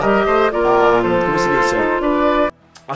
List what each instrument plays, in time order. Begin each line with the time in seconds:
0.00 bassoon G3, clarinet G4, oboe A#4, flute D#5
0.25 bassoon A3, oboe C5
0.51 bassoon A#3, clarinet F4, oboe A#4, flute D5
1.02 bassoon F3, oboe A4, flute C5
1.51 bassoon F4
1.76 bassoon D#4
2.00 bassoon D4, oboe B4, flute D5